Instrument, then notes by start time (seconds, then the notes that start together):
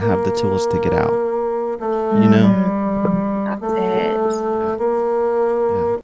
bassoon
0.00 A#3
1.79 A3
2.40 G3
3.60 A3
4.77 A#3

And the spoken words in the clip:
have the tools to get out. You know? Mm-hmm. That's it. Yeah. Yeah.